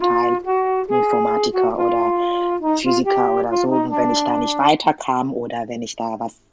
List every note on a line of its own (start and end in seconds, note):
0.00 0.42 F4
0.43 0.86 F#4
0.88 1.50 G#4
1.50 1.72 F#4
1.74 2.60 F4
2.60 2.81 D#4
2.82 3.02 F4
3.02 3.45 G4
3.46 3.67 F4
3.67 3.88 D#4
3.88 4.74 D4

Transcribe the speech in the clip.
Teil Informatiker oder Physiker oder so. Und wenn ich da nicht weiterkam oder wenn ich da was,